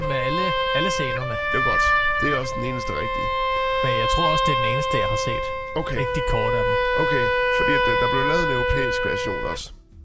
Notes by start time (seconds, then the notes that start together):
0.00 C5
1.20 D5
2.42 C5
5.96 B4